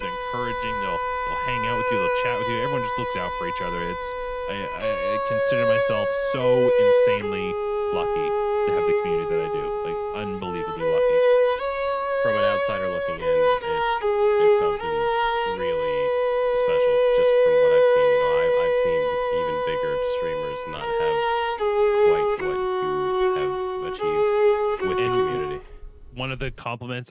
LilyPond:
\new Staff \with { instrumentName = "violin" } { \time 4/4 \tempo 4 = 75 b'1~ | b'2 cis''2 | b'4 gis'2.~ | gis'4 a'8 b'4 cis''4.~ |
cis''8 b'8 ais'8 gis'4 ais'4 b'8~ | b'1~ | b'2 ais'4 gis'4 | fis'2 gis'4 fis'4 | }